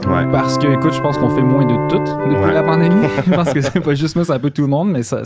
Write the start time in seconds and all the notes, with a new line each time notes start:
0.00 C3 C4 E4 C5
1.09 D3 D4 F#4
2.16 G3 G4 B4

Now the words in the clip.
Ouais. Parce que, écoute, je pense qu'on fait moins de tout depuis Ouais. la pandémie. je pense que c'est pas juste moi, c'est un peu tout le monde, mais ça,